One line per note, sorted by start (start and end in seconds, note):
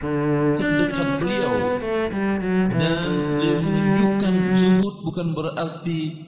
0.01 0.60 D3
0.60 0.90 D4
0.90 1.21 C#4
1.22 1.80 B3
1.80 2.11 A3
2.11 2.40 G3
2.40 2.71 F#3
2.72 3.02 E3
3.03 3.62 D3
3.62 4.23 G3
4.24 4.83 F#3